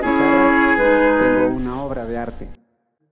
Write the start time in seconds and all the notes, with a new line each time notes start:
0.00 C#4 E4 G#4 C#5
0.77 G#3 D#4 B4